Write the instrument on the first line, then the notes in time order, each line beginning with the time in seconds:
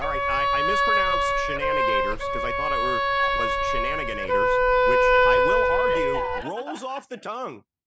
oboe
0.00 C#5
1.60 C5
2.19 C#5
4.28 B4